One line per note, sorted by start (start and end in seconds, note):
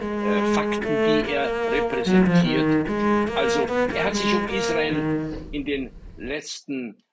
0.00 0.82 G#3
0.84 1.24 A3
1.25 2.06 A#3
2.06 2.26 F#3
2.27 2.44 F3
2.44 2.85 D#3
2.88 3.27 G#3
3.27 3.68 A#3
3.68 3.88 B3
3.91 4.11 A#3
4.11 4.48 G#3
4.48 4.89 A#3
4.91 5.32 D#3